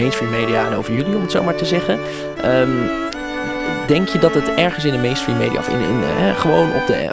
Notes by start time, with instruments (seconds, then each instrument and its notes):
0.00 cello A3, viola A4, violin C#5 E5
0.39 viola G4
0.78 cello D3, viola F#4, violin A4 D5
2.35 cello C#4, viola E4, violin E5
3.12 cello B3, viola D4, violin F#5
3.88 cello A3, viola C#4, violin E5
4.68 cello D4, viola D4, violin F#5
5.08 cello C#4
5.44 cello B3, violin B4
5.85 cello A3
6.24 cello B3, violin G5